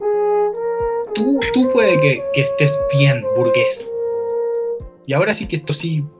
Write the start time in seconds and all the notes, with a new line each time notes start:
0.00 G#4
0.53 A#4
1.07 G#4
1.35 A#4
1.60 C5
2.15 C#5
3.21 C5
3.76 A#4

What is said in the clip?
Tú, tú puede que, que estés bien, burgués. Y ahora sí que esto sí